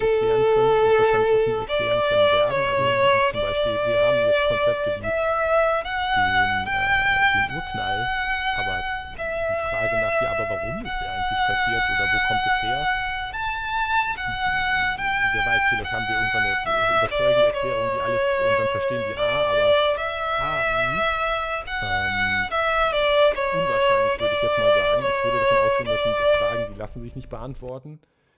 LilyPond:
\new Staff \with { instrumentName = "violin" } { \time 4/4 \tempo 4 = 72 a'2 d''4 cis''4 | d''2 e''4 fis''4 | g''4 fis''2 e''4~ | e''4 fis''2. |
a''4 fis''4 g''4 fis''4 | e''8 d''8 cis''2 d''4 | e''2 fis''4 e''8 d''8 | cis''4 d''4 cis''4 d''4 | }